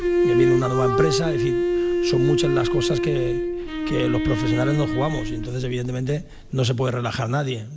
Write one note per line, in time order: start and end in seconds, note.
0.00 0.61 F4
0.61 1.22 G4
1.23 3.66 F4
3.66 5.49 D#4